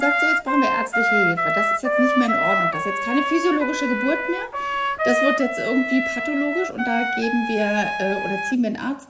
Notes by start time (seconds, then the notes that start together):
0.00 F5
0.46 C5
0.92 F5
1.36 E5
1.84 D5
2.27 E5
2.72 C#5
3.60 B4
4.52 C#5
4.98 D#5
5.39 E5
6.77 F#5
7.21 G#5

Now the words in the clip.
sagt, so jetzt brauchen wir ärztliche Hilfe. Das ist jetzt nicht mehr in Ordnung. Das ist jetzt keine physiologische Geburt mehr. Das wird jetzt irgendwie pathologisch und da geben wir äh, oder ziehen wir einen Arzt